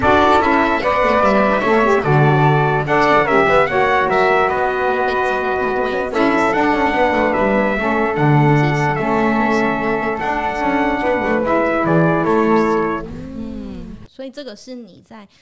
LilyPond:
<<
  \new Staff \with { instrumentName = "trumpet" } { \time 4/4 \tempo 4 = 147 d''4 e''4 fis''4 e''4~ | e''4 d''2 fis''4 | e''4 fis''4 e''4 dis''4~ | dis''2. e''4 |
fis''2 e''2 | fis''2 e''2~ | e''4 fis''2. | e''4 d''4 cis''2 | }
  \new Staff \with { instrumentName = "flute" } { \time 4/4 a'2 d''2 | cis''4 a'2 d''4 | ais'8 b'8 cis''4 ais'4 b'4~ | b'2. a'4~ |
a'4 b'2 a'4~ | a'1~ | a'2. b'4~ | b'4 gis'4 a'2 | }
  \new Staff \with { instrumentName = "saxophone" } { \time 4/4 fis'4 e'4 b'2 | a'8 g'8 fis'2 a'4 | g'4 fis'2.~ | fis'2. e'4 |
d'2. cis'4 | d'2 cis'2~ | cis'4 d'2. | e'1 | }
  \new Staff \with { instrumentName = "double bass" } { \time 4/4 d'4 cis'4 b8 a8 g4 | a4 d2 d'4 | cis'8 b8 ais4 fis4 b4~ | b2. cis'4 |
d'8 cis'8 b8 a8 g4 a4 | d2 a2~ | a4 d'4 cis'4 b8 a8 | gis4 e4 a2 | }
>>